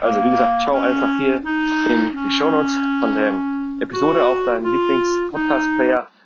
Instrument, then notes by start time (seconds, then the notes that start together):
clarinet
0.03 A#3
0.71 C#4
1.42 D#4
2.12 C#4
3.90 F#4
4.60 F4
5.31 D#4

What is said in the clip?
Also wie gesagt, schau einfach hier in die Shownotes von der Episode auf deinem Lieblings-Podcast-Player,